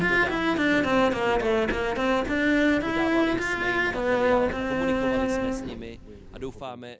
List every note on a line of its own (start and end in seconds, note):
0.00 0.28 F4
0.29 0.56 E4
0.56 0.84 D4
0.84 1.12 C4
1.12 1.40 A#3
1.40 1.68 A3
1.71 1.96 A#3
1.96 2.24 C4
2.28 2.81 D4
2.81 3.37 E4
3.38 3.94 F4
3.94 4.50 B3
4.51 5.63 C4